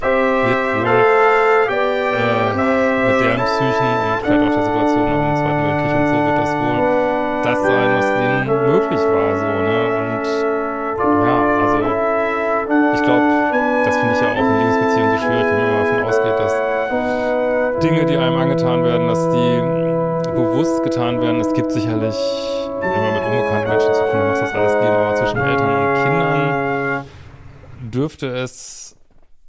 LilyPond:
<<
  \new Staff \with { instrumentName = "trumpet" } { \time 4/4 \tempo 4 = 71 e''4 f''4 g''4 e''4 | a''4 fis''2.~ | fis''4 g''4 e''2~ | e''4 d''4 e''4 fis''4 |
gis''4 a''4 gis''4 fis''4~ | fis''4 gis''2.~ | gis''2. a''8 gis''8 | fis''2 f''2 | }
  \new Staff \with { instrumentName = "horn" } { \time 4/4 c''2 d''4 c''4 | a'1 | b'2 a'2~ | a'1 |
b'4 a'4 gis'4 cis''4 | b'1~ | b'2 cis''2~ | cis''4 c''4 gis'2 | }
  \new Staff \with { instrumentName = "trombone" } { \time 4/4 g'4 a'4 g'2 | e'4 d'2.~ | d'2 cis'2~ | cis'4 f'4 e'4 d'4~ |
d'4 e'2. | dis'4 e'2.~ | e'1 | dis'8 cis'8 dis'4 cis'2 | }
  \new Staff \with { instrumentName = "tuba" } { \time 4/4 c'4 a4 b4 c'4 | cis'4 d'4 d4 d'4 | b4 g4 a2~ | a4 d'4 cis'4 d'4 |
b4 c'4 b4 a4 | b4 e2. | e'4 dis'4 cis'4 fis8 gis8 | a4 gis4 cis2 | }
>>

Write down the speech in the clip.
wird wohl äh, mit deren Psychen und mit vielleicht auch der Situation nach dem Zweiten Weltkrieg und so, wird das wohl das sein, was denen möglich war, so, ne? Und ja, also ich glaube, das finde ich ja auch in Liebesbeziehungen so schwierig, wenn man immer davon ausgeht, dass Dinge, die einem angetan werden, dass die bewusst getan werden. Es gibt sicherlich, wenn man mit unbekannten Menschen zu tun hat, macht das alles geben, aber zwischen Eltern und Kindern dürfte es